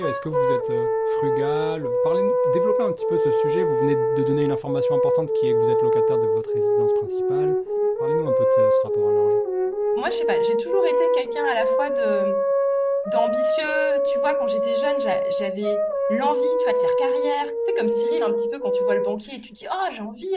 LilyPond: \new Staff \with { instrumentName = "horn" } { \time 4/4 \tempo 4 = 100 cis''8 b'8 a'2 b'4~ | b'4 a'2~ a'8. b'16~ | b'8. a'2 gis'4 fis'16~ | fis'8. gis'8 ais'8 c''4 gis'4 fis'16~ |
fis'16 gis'8 ais'4 b'4 ais'8 c''8 cis''16~ | cis''4.~ cis''16 dis''4 cis''4~ cis''16~ | cis''2 dis''8 cis''8 b'4~ | b'4 ais'2 b'4 | }